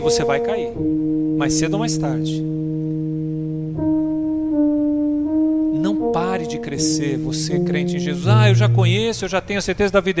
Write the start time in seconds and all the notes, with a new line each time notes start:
0.00 A#3
0.75 D#3
3.77 D#4
4.51 D4
5.25 D#4
6.00 A#3
6.74 D#3
7.49 F3
8.24 A#2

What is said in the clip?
você vai cair. Mais cedo ou mais tarde. Não pare de crescer, você crente em Jesus. Ah, eu já conheço, eu já tenho a certeza da vida